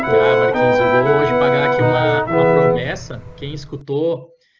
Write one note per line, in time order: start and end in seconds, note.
0.00 0.50 E4
0.00 0.55 C5
0.00 0.53 F#5
0.07 0.53 A3
0.53 1.03 B3
0.53 0.78 D#4
0.53 1.05 B4
0.53 1.03 G5
0.79 1.79 E4
1.03 1.28 A3
1.03 1.27 A4
1.03 2.26 F#5
1.27 1.78 B3
1.27 2.01 B4
1.78 2.27 B2
1.78 2.29 D#4
2.01 2.26 A4
2.26 2.77 E3
2.26 2.81 B3
2.26 2.81 G#4
2.26 2.76 E5